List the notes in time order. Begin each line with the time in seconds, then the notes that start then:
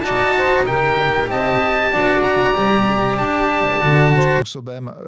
0.00 D#4 F#4 D5 A5
0.37 C5
0.65 G4 A#4 G5
1.28 C4 D#5 A5
1.91 D4 F#4 D5
2.22 A#5
2.54 G3 G4
3.17 D4 A5
3.80 D3 F#4
4.15 C5